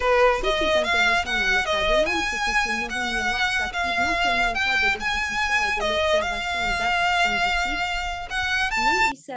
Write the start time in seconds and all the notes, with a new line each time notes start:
0.00 B4
0.43 D#5
0.84 F5
1.25 F#5
1.65 D#5
2.05 G#5
2.89 F#5
3.72 F5
4.54 G5
5.00 G#5
5.80 D#5
6.21 F5
8.30 F#5
8.70 A5